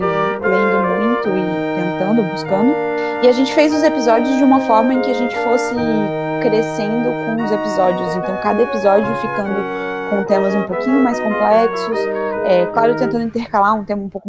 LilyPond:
<<
  \new Staff \with { instrumentName = "trumpet" } { \time 4/4 \tempo 4 = 146 d''4 f''4 d''4 g''4~ | g''2 f''2~ | f''4 g''2. | f''2 g''2~ |
g''2 ais''2 | gis''2. fis''4~ | fis''4 dis''4 e''4 dis''4 | cis''4 dis''8 cis''8 b'4 ais'4 | }
  \new Staff \with { instrumentName = "horn" } { \time 4/4 ais'4 c''4. ais'4.~ | ais'1~ | ais'2. c''4~ | c''4 ais'2.~ |
ais'2 dis''2~ | dis''4 cis''4. b'8 ais'4~ | ais'2 gis'4 fis'8 gis'8 | ais'2~ ais'8 gis'4 g'8 | }
  \new Staff \with { instrumentName = "trombone" } { \time 4/4 g'4 f'2 dis'4~ | dis'2 d'2~ | d'4 dis'2.~ | dis'4 d'4 dis'2~ |
dis'2 fis'2~ | fis'4. dis'8 f'4 cis'4~ | cis'4 dis'8 cis'8 b8 cis'8 dis'8 f'8 | fis'8 e'8 dis'2. | }
  \new Staff \with { instrumentName = "tuba" } { \time 4/4 g4 a4 ais4 dis4~ | dis2 ais2~ | ais4 dis'4 d'4 c'4 | gis4 ais4 dis2~ |
dis2 dis'4 b8 ais8 | b8 gis8 cis'4 cis4 fis4~ | fis4 g4 gis8 ais8 b4 | fis4 g4 gis4 dis4 | }
>>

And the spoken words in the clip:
e lendo muito e tentando, buscando. E a gente fez os episódios de uma forma em que a gente fosse crescendo com os episódios. Então, cada episódio ficando com temas um pouquinho mais complexos, é, claro, tentando intercalar um tema um pouco